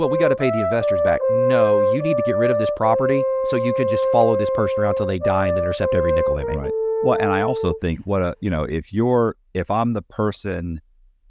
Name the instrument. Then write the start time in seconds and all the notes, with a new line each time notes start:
horn
0.00 C5
0.39 E5
0.80 D5
1.19 C5
1.99 D5
2.81 C5
5.20 D5
5.79 C5
6.40 A#4
6.62 A4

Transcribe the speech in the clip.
Well, we got to pay the investors back. No, you need to get rid of this property so you can just follow this person around till they die and intercept every nickel they make. right. Well, and I also think what a you know, if you're if I'm the person